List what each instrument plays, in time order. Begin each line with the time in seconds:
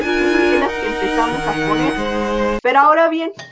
0.00 cello D4, viola F4, violin A#4 G#5
0.64 viola D#4, cello D#4, violin F#5
1.31 cello D#3
1.96 cello G#3, violin C5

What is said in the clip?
excusas es las que empezamos a poner. Pero ahora bien,